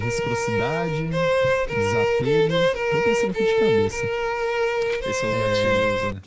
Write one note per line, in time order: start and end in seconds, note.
0.00 1.10 A#4
1.11 1.67 C5
1.67 2.23 A#4
2.24 2.49 A4
2.49 2.74 C5
2.74 3.30 A#4
3.34 3.89 A4
3.91 5.01 A#4
5.01 6.12 C5